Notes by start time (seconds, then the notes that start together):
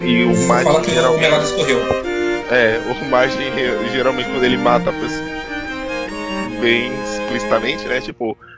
0.00 F3 F4 A4 C5
0.79 A#3 A#4 D5
1.22 B3 G4 D5
1.61 C4 C5 D#5
2.03 D4 F4 A#4 F5
2.41 D#4 G5
3.06 D4
3.22 C4 C5
3.42 A#3
3.63 G#3 F5
4.01 A#3 D4 A#4
4.23 G#3 C4
4.43 G3 D4
4.66 F3
4.87 D#3 D#4 G5
5.26 D#4
5.47 D4
5.67 C4 C5
5.87 A#3 G#5
6.08 G#3 C#5 A#5
6.29 G3
6.47 G#3 C5 G#5